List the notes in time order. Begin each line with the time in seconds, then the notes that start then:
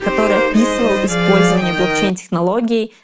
0.00 C4 D#4 G4 C5
0.25 A#3
0.50 G#3 D#5
0.56 C5
0.83 G3
1.06 F3 G#4 D5 F5
1.56 D#3 A#4 D#5 G5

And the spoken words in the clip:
который описывал использование блокчейн-технологий